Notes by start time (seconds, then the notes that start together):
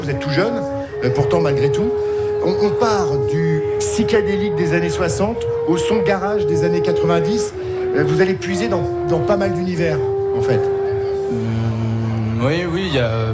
0.00 C#4
0.89 G#4
5.32 A#4
6.18 G#4
7.52 F#4
8.38 F4
9.73 G4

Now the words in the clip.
Vous êtes tout jeune, pourtant, malgré tout. On, part du psychédélique des années 60 au son garage des années 90. Euh, vous allez puiser dans, pas mal d'univers, en fait. Hum, oui, oui,